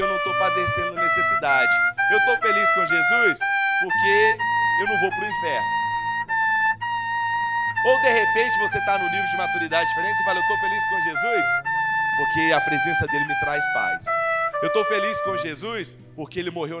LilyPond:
\new Staff \with { instrumentName = "trumpet" } { \time 4/4 \tempo 4 = 124 d''2 e''4 f''4 | g''4 e''4 f''4 g''4 | a''4 ais''4 g''8 gis''8 ais''4~ | ais''4 a''4 ais''2 |
a''2 g''2 | a''2. f''4 | a''2 g''4 a''8 g''8 | fis''4 e''4 d''2 | }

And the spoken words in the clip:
eu não estou padecendo necessidade. Eu estou feliz com Jesus porque eu não vou para o inferno. Ou de repente você está no nível de maturidade diferente e fala: Eu estou feliz com Jesus porque a presença dele me traz paz. Eu estou feliz com Jesus porque ele morreu